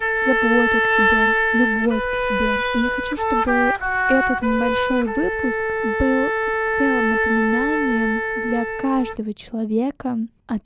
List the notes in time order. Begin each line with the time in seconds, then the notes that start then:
0.00 A4
1.89 B4
3.17 A4
3.46 G4
3.80 F#4
4.41 B4
5.06 A4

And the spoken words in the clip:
заботу к себе, любовь к себе. И я хочу, чтобы этот небольшой выпуск был в целом напоминанием для каждого человека о